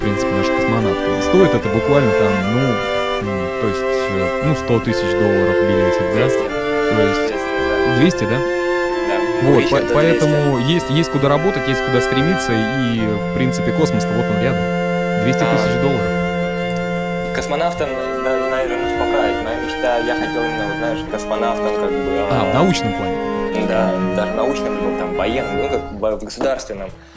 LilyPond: <<
  \new Staff \with { instrumentName = "violin" } { \time 4/4 \tempo 4 = 74 c''4 d''4 f''2 | e''2 c''2 | f''4 g''4 a''2 | ais''2 g''2 |
f''1~ | f''2 e''4 f''4 | g''2 dis''4 f''4~ | f''4 dis''2 f''4 | }
  \new Staff \with { instrumentName = "violin" } { \time 4/4 g'2 c''4 d''4 | c''2 a'2 | d''4 c''2. | d''4 e''2. |
c''1~ | c''2. ais'4~ | ais'2 gis'2 | ais'2 gis'2 | }
  \new Staff \with { instrumentName = "viola" } { \time 4/4 e'4 d'4 a'4 g'4~ | g'2 f'4. g'8 | a'4 g'4 f'2~ | f'4 g'2. |
a'1~ | a'2 g'4 f'4 | dis'2. cis'4~ | cis'2 c'4 gis4 | }
  \new Staff \with { instrumentName = "cello" } { \time 4/4 c'4 b4 a4 b4 | c'2 f'4 e'4 | d'4 e'4 f'4 e'4 | d'4 c'2. |
f1~ | f2 c'4 d'4 | dis'4 dis4 gis4 cis'8 c'8 | ais8 gis8 fis4 gis4 cis4 | }
>>